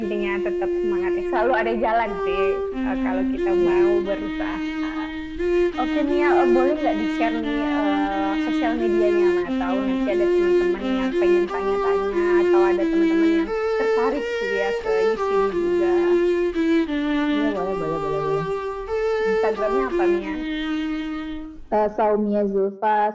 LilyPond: \new Staff \with { instrumentName = "viola" } { \time 4/4 \tempo 4 = 89 f'2. g'4 | c'4 f'4 dis'2 | f'8 dis'8 f'4 dis'4 d'4 | dis'4 f'4 c'4 f'4 |
c'8 f'8 g'4 f'4 e'4 | a'4 ais'4 a'8 g'8 f'4~ | f'8 e'8 d'4 g'2 | a'4 g'8 f'8 dis'2 | }